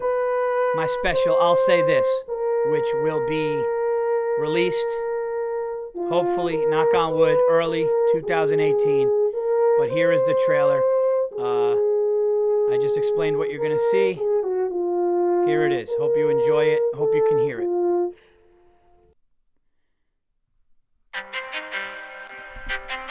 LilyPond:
\new Staff \with { instrumentName = "horn" } { \time 4/4 \tempo 4 = 106 b'2 c''2 | ais'1~ | ais'2~ ais'8 f'4 ais'8~ | ais'8 b'4 ais'4 gis'4.~ |
gis'8 ais'4 c''2~ c''8 | gis'1 | ais'4 gis'8 fis'8 f'2 | ais'2 a'4 f'4 | }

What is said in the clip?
my special I'll say this, which will be released hopefully, knock on wood, early 2018. But here is the trailer. Uh, I just explained what you're going to see. Here it is. Hope you enjoy it. Hope you can hear it.